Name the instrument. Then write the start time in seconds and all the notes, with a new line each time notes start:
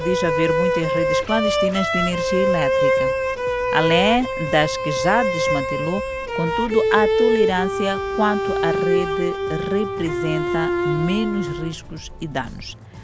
violin
0.00 B4
0.82 C5
1.28 D5
1.73 E5
2.11 C5
3.36 B4
4.22 C5
6.27 A#4
6.69 A4
7.55 G4
10.06 F4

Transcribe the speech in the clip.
diz haver muitas redes clandestinas de energia elétrica. Além das que já desmantelou, contudo, a tolerância quanto à rede representa menos riscos e danos.